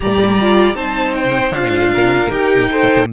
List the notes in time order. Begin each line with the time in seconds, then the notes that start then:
0.00 G3 G4 D5 A#5
0.40 F4
0.75 C4 D#4 C5 A5
1.14 G5
1.52 D4 F4 F5
1.92 A#4
2.29 D#4 G4 G5
2.70 A4 C5